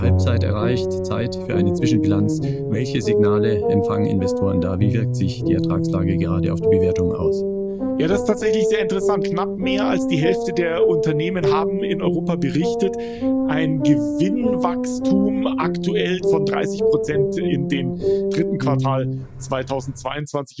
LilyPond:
\new Staff \with { instrumentName = "tuba" } { \time 4/4 \tempo 4 = 100 fis,4 fis4. f8 dis4 | cis4 gis4 ais4 b4 | b,4 e2 a4 | g4 c'8 b8 a4 g4 |
c'4 ais4 a4 g4 | f4 ais4 c'4 d'4 | b4 c'4 f4 g4 | a8 g8 f4 g4 c4 | }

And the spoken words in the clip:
Halbzeit erreicht. Zeit für eine Zwischenbilanz. Welche Signale empfangen Investoren da? Wie wirkt sich die Ertragslage gerade auf die Bewertung aus? Ja, das ist tatsächlich sehr interessant. Knapp mehr als die Hälfte der Unternehmen haben in Europa berichtet, ein Gewinnwachstum aktuell von 30 Prozent in den dritten Quartal 2022